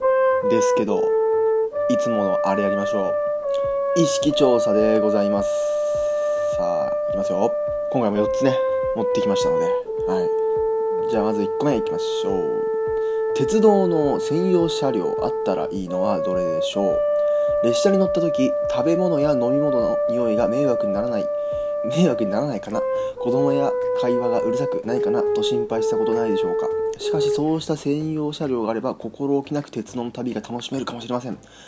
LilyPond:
\new Staff \with { instrumentName = "horn" } { \time 4/4 \tempo 4 = 70 c''8 b'8 a'4 d''2 | cis''4 d''2.~ | d''4. c''4 b'4 a'8~ | a'1~ |
a'2~ a'8 cis''4 d''8~ | d''1~ | d''2~ d''8 c''8 b'4~ | b'4 gis'4 a'4. gis'8 | }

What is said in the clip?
ですけどいつものあれやりましょう。意識調査でございます。さあいきますよ。今回も4つね 持ってきましたので。はい。じゃあまず1個目いきましょう。鉄道の専用車両あったらいいのはどれでしょう？列車に乗った時食べ物や飲み物の匂いが迷惑にならない。迷惑にならないかな。子供や会話がうるさくないかな。と心配したことないでしょうか。しかしそうした専用車両があれば心置きなく鉄道の旅が楽しめるかもしれません。